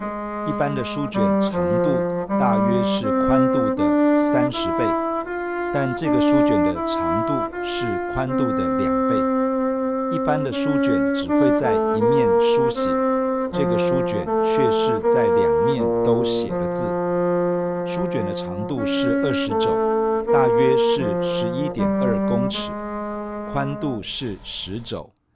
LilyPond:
\new Staff \with { instrumentName = "bassoon" } { \time 4/4 \tempo 4 = 80 gis4. g8 f4 g4 | c'4 d'4 e'4 f'4 | d'4 e'4 f'4 c'4~ | c'2 cis'4 d'8 a8 |
ais4 c'4 f4 a4 | ais4 ais,4 f2~ | f4 cis'4 a4 ais4 | f4 g4 gis2 | }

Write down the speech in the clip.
一般的书卷长度大约是宽度的三十倍。但这个书卷的长度是宽度的两倍。一般的书卷只会在一面书写，这个书卷却是在两面都写了字。书卷的长度是二十肘，大约是十一点二公尺；宽度是十肘，